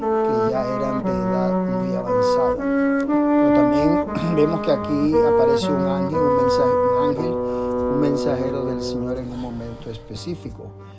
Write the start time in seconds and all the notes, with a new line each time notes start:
0.00 A3
0.53 G#3
1.02 F#3
2.04 B3
2.57 C#4
3.06 D4
4.05 G#3
5.11 A#3
5.60 F#3
6.11 B3
7.15 B2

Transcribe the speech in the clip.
que ya eran de edad muy avanzada. Pero también vemos que aquí aparece un ángel, un, un ángel, un mensajero del Señor en un momento específico,